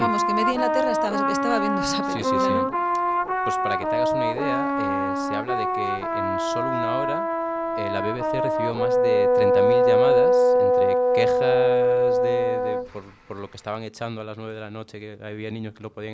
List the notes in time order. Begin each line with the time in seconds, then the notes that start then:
0.00 F4
0.55 D#4
1.11 C#4
2.20 C4
2.71 F4
3.27 F#4
3.82 D#4
4.38 C#4
5.47 F#4
6.01 E4
8.18 D#4
8.76 B3